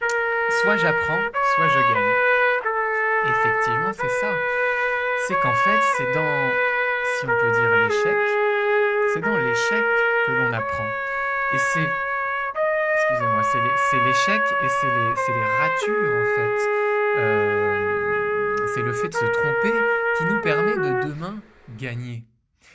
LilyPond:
\new Staff \with { instrumentName = "trumpet" } { \time 4/4 \tempo 4 = 91 ais'2 cis''4 b'4 | a'2 b'2 | cis''4 b'2 ais'4 | gis'2 ais'2 |
cis''2. dis''4 | cis''2. c''4 | gis'1~ | gis'4 ais'2 gis'8 fis'8 | }